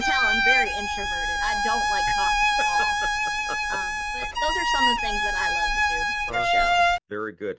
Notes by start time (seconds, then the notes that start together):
0.00 G5
0.65 G#5
4.35 A#5
4.97 G#5
6.33 F5